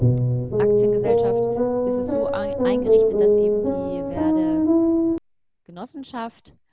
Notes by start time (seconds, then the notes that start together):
0.00 B2
0.51 G#3
1.04 A#3
1.55 B3
2.08 C#4
2.58 B3
2.85 A3
3.12 G#3
3.63 C#4
4.16 D#4
4.66 E4